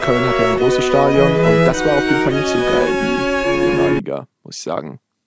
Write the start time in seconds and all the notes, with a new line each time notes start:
0.00 A#3 F#4 C#5 E5
0.57 B3 B4 D#5
1.13 E3 G#4
1.42 E5
1.72 D#4 F#4 F#5
2.04 A#4
2.30 C#4 D#5 G#5
2.59 B3
2.84 C#4 C#5
3.44 C#3 F4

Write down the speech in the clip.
Köln hat ja ein großes Stadion und das war auf jeden Fall nicht so geil wie Regionalliga, muss ich sagen.